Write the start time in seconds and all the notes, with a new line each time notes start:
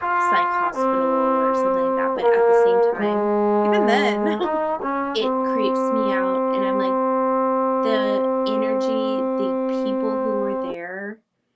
0.01 F4
0.74 C4
2.20 A#3
2.98 G#3
4.42 D#4
4.82 C#4
5.19 C4